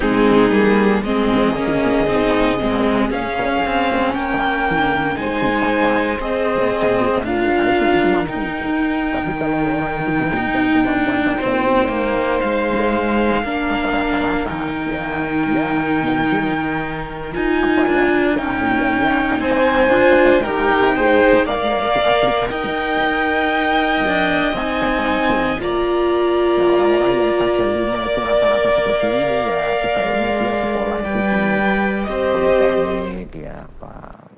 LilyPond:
<<
  \new Staff \with { instrumentName = "violin" } { \time 4/4 \tempo 4 = 58 gis'4 dis''2 f''4 | g''4 gis''4 dis''4 f''4 | g''1 | f''2 g''2~ |
g''8. gis''4 g''4 gis''4 g''16~ | g''8. f''4 g''2 gis''16~ | gis''8. ais''2~ ais''16 d''4 | f''2 g''4 dis''4 | }
  \new Staff \with { instrumentName = "violin" } { \time 4/4 dis'4 gis'2. | ais'4 c''2 ais'4~ | ais'2. c''4~ | c''4 ais'2.~ |
ais'2~ ais'8. c''4 ais'16~ | ais'16 c''8 d''4 dis''2~ dis''16~ | dis''8. d''2.~ d''16~ | d''2. c''4 | }
  \new Staff \with { instrumentName = "viola" } { \time 4/4 c'8 ais8 c'8 cis'8 dis'8 c'8 cis'4~ | cis'4 dis'4 gis'4 f'4 | dis'1~ | dis'4 d'4 dis'2~ |
dis'8. f'4 dis'4. f'8 g'16~ | g'16 gis'8 ais'2. dis'16~ | dis'8. f'2~ f'16 ais'4~ | ais'2 b'4 g'4 | }
  \new Staff \with { instrumentName = "cello" } { \time 4/4 gis8 g8 gis8 ais8 c'8 gis8 cis'8 c'8 | ais4 gis4 c'4 d'4 | dis'4 dis4 dis'8 d'8 c'8 ais8 | gis4 ais4 dis2~ |
dis8. dis'8 d'8 cis'4 c'8 d'8 dis'16~ | dis'8. ais4 dis'4. d'8 c'16~ | c'8. ais2.~ ais16~ | ais4 gis4 g4 c'4 | }
>>